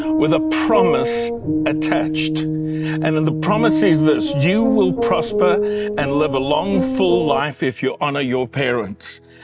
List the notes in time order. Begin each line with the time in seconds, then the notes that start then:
0.00 D#4
0.71 A#3
1.44 D#3
3.56 D#4
4.25 C#4
4.60 C4
4.97 A#3
5.28 G#3
6.00 C#4
6.72 C4
7.08 A#3